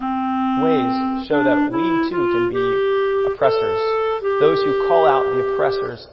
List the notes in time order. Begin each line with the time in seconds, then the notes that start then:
0.00 C4
1.29 D4
1.69 E4
2.09 F4
2.51 G4
3.39 A4
4.21 G4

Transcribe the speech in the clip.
ways show that we too can be oppressors. Those who call out the oppressors